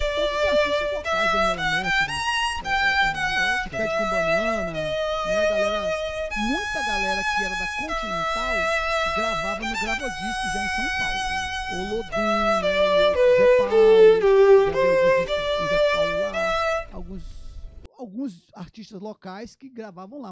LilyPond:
\new Staff \with { instrumentName = "violin" } { \time 4/4 \tempo 4 = 114 d''2 e''4 fis''8 g''8 | ais''4 g''4 fis''4 e''4~ | e''4 dis''2. | gis''2. e''4~ |
e''2~ e''16 g''16 a''16 g''16 fis''4~ | fis''2. e''4 | d''4 b'4 a'4 g'4 | c''4 d''2 e''4 | }